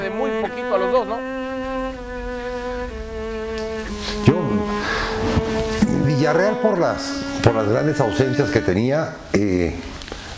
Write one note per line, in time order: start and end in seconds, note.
0.00 0.46 A3
0.48 0.96 B3
0.98 1.94 C4
1.94 2.89 B3
2.89 3.86 A3
3.88 4.84 G#3
4.86 5.82 A3
5.83 6.76 B3
6.76 7.72 C#4
7.73 8.70 D4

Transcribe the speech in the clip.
de muy poquito a los dos, ¿no? Yo, Villarreal por las, por las grandes ausencias que tenía, eh,